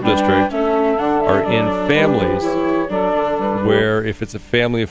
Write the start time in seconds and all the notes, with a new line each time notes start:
0.00 G3 D4 B4 G5
0.48 A3 C#4 A4 E5
0.97 D3 D4 F#5
1.20 C#4 E5
1.43 F#3 D4 D5
1.93 G3 G4 B4
2.17 F3
2.40 E3 E4 C#5
2.88 F#3 D4 A4 D5
3.15 D3
3.38 G3 B4
3.63 G4